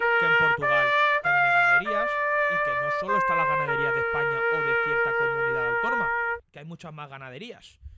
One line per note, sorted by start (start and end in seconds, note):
0.00 0.60 A#4
0.61 1.22 D5
1.23 1.85 F5
1.85 3.07 D5
3.07 3.67 C5
3.67 6.40 A#4